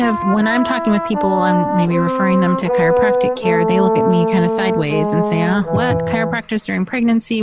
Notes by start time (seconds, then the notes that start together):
0.00 F4
0.38 E4
1.13 D4
1.89 C4
2.66 B3
3.39 A3
4.86 G#3
5.62 E3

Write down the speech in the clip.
of when I'm talking with people and maybe referring them to chiropractic care, they look at me kind of sideways and say, "Ah, what mm-hmm. chiropractors during pregnancy?